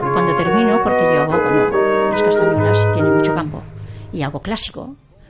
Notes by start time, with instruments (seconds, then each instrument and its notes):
0.00 tuba C#3, trombone F4, horn G#4, trumpet C#5
0.44 tuba F#3, trombone F#4, horn A#4
0.85 tuba B3, horn B4, trumpet D#5
1.30 tuba A#3, horn D#4, trombone G#4, trumpet B4
1.48 tuba G#3
1.70 tuba G3, trombone D#4, horn A#4, trumpet C#5
2.11 tuba G#3, horn G#4, trumpet B4
2.35 horn G4, trumpet A#4
2.54 tuba G#2, horn G#4, trumpet B4
2.98 tuba D#3, horn G4, trumpet A#4